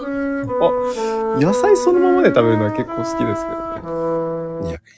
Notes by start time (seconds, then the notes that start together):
0.00 C#4
0.46 B3
0.94 A3
1.44 B3
1.91 C#4
2.38 D#4
2.86 E4
3.81 E3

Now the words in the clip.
野菜そのままで食べるのは結構好きですけどね。いや、